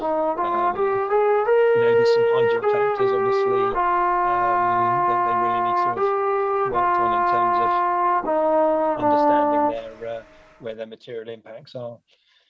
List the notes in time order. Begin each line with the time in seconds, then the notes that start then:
0.00 D#4
0.36 F4
0.74 G4
1.10 G#4
1.46 A#4
2.61 G#4
2.97 G4
3.74 F4
5.96 G4
6.73 F4
8.25 D#4
8.99 D4